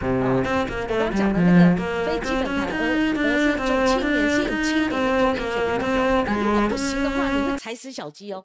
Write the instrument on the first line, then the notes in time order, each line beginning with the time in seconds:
cello
0.01 C3
0.44 C4
0.69 A#3
0.89 A3
1.13 G3
1.35 F3
1.77 A#3
2.24 C4
2.45 C#4
2.70 D#4
3.15 D4
3.58 C4
4.01 D4
4.48 D#4
4.91 C4
5.38 A#3
5.81 C4
6.27 G#3
6.70 C#4